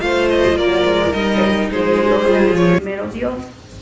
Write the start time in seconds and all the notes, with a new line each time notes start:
0.00 A3 F4 C5 F5
0.29 D#5
0.56 A#3 A#4 D5
0.84 G#3
1.11 G3 D#4 D#5
1.70 G#3 G#4 C5
2.25 G3 F4
2.51 F3 C#5